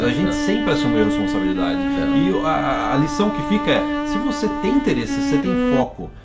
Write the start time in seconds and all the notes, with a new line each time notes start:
0.00 D4
1.55 C#4
2.32 D4
5.06 C#4
5.44 B3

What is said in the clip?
É, a gente é. sempre assumiu a responsabilidade. É. E a, a lição que fica é: se você tem interesse, se você tem foco